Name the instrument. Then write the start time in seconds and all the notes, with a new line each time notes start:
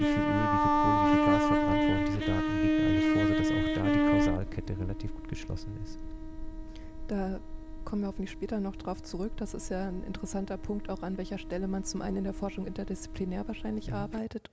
viola
0.00 D4
2.20 D#4
3.83 D4
4.36 D#4